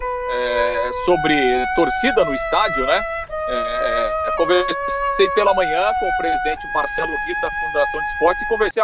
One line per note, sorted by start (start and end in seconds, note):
0.00 1.09 B4
1.09 2.16 F#5
2.16 3.25 E5
3.28 4.36 D#5
4.36 5.45 C#5
5.45 6.55 F#5
6.56 8.71 G#5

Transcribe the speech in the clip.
é, sobre torcida no estádio, né? É, conversei pela manhã com o presidente Marcelo Guido da Fundação de Esportes e conversei